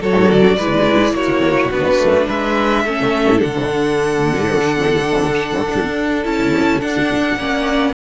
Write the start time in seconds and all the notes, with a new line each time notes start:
0.00 F#3 F#4 A4 C#5
0.31 D5
0.57 G#3 E4 B4
1.12 A#3 F#4 C#5
1.70 B3 D4 B4
1.98 A3
2.27 G#3 B4 E5
2.84 A3 C#4 A4
3.39 D3 D4 F#5
5.69 D4
6.24 C#4 E4 A5
6.81 D4 F#5
7.36 A#3 C#4 D5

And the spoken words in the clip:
Amr Shavasa, Meo Shvokim, Shamor Tzikik Deira.